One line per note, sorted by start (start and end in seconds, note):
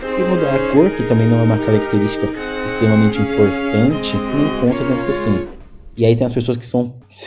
0.00 0.38 C4
0.00 3.11 D#4
0.00 1.56 G#4
0.00 0.78 C5
0.38 0.77 C#4
0.79 2.35 D#4
0.79 2.35 A#4
1.56 2.33 G4
2.33 3.13 C4
2.33 4.27 G#4
2.33 3.13 F#5
3.11 3.89 C#4
3.11 3.91 C#4
3.11 3.90 F5
3.90 4.67 G#3
3.90 4.67 C4
3.90 4.68 D#5
4.27 4.66 F#4
4.67 5.05 A#3
4.67 5.06 C#4
4.67 5.47 F4
4.67 5.48 C#5
5.05 5.44 G#3
5.05 5.47 F4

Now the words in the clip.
e mudar a cor, que também não é uma característica extremamente importante, nem conta tanto assim. E aí tem as pessoas que são,